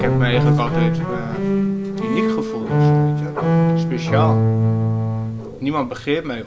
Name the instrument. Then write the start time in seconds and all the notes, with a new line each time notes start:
double bass
0.00 C3
0.34 D3
0.70 E3
1.01 F#3
1.33 G3
2.00 A3
2.68 D3
3.41 E3
4.09 A2